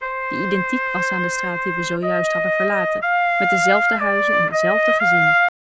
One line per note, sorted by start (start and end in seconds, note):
0.00 2.00 C5
2.01 3.01 D#5
3.01 3.99 F5
3.99 4.49 D5
4.51 5.00 D#5
5.00 5.49 F5